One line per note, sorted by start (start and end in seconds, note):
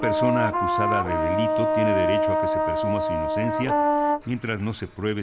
0.00 0.52 D#4
0.52 1.04 F4
1.05 3.66 D#4
3.68 4.20 D4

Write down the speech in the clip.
persona acusada de delito tiene derecho a que se presuma su inocencia mientras no se pruebe